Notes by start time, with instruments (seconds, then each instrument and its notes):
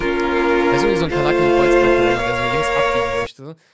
0.00 cello A#3, viola C#4, violin F4 A#4
1.09 cello A3, viola F4, violin C5 F5
2.17 cello A#3, viola A#4, violin C#5